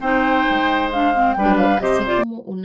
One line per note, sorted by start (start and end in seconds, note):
0.00 0.45 C4
0.00 0.92 D#4
0.00 1.36 C5
0.00 0.90 G5
0.49 1.36 G#3
0.92 1.14 D4
0.92 1.33 F5
1.14 1.36 C4
1.33 1.80 G3
1.33 1.79 D4
1.33 1.82 B4
1.33 1.55 G5
1.57 1.80 F5
1.79 2.23 C3
1.79 2.01 G4
1.79 2.23 C5
1.79 2.02 D#5
2.06 2.23 F4
2.06 2.23 D5